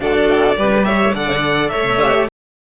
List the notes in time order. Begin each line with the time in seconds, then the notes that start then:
0.00 D4 F#4 A4 D5
0.57 G3 G4 B4
0.84 C#5 E5
1.14 D3 A4 D5 F#5
1.69 A3 C#5 E5
2.00 G4